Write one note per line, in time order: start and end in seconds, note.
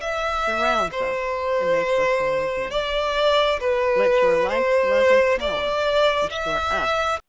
0.00 0.90 E5
0.91 2.70 C5
2.70 3.59 D5
3.60 4.49 B4
4.49 5.38 C5
5.40 6.29 D5
6.30 7.19 E5